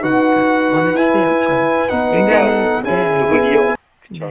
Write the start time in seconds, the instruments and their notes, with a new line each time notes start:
0.00 tuba D#4, trombone F#4, horn B4, trumpet F#5
0.93 tuba E4, trombone E4, trumpet G#5
1.88 tuba B3, trombone D#4, trumpet F#5
2.35 horn A4
2.83 tuba C#4, trombone E4, horn G#4, trumpet G#5
3.31 tuba B3